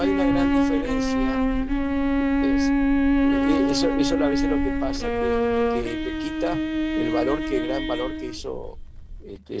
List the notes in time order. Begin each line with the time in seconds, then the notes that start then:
0.00 C#4
0.86 C4
1.68 C#4
5.00 A#3
5.85 D#4